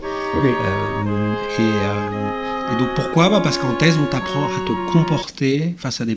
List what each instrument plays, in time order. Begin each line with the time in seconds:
0.00 bassoon D#4, clarinet G4, oboe C#5, flute A#5
1.04 bassoon G#3, clarinet G#4, oboe C5, flute G#5
2.11 bassoon C4, oboe D#5
2.63 clarinet F#4
3.15 bassoon C#4, clarinet F4, oboe C#5
4.19 bassoon F#3, clarinet F#4, flute A#5
4.72 clarinet F4